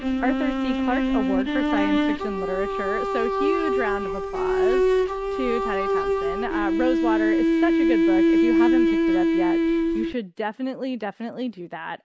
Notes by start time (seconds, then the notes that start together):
0.00 C4
1.45 D4
2.19 G4
4.34 F#4
5.07 G4
6.50 E4